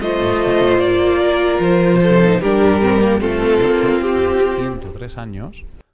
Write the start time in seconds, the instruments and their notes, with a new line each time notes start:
0.00 cello A3, viola F4, violin C5 D#5
0.79 cello A#3, violin D5
1.19 violin A#4
1.59 cello F3, violin C5
2.02 violin A4
2.22 viola D#4
2.41 cello G3, viola D4, violin G4 A#4
2.81 viola C4
3.01 viola A#3
3.19 cello A3, viola C4, violin F4 A4
3.61 cello A#3
4.00 cello C4, violin G4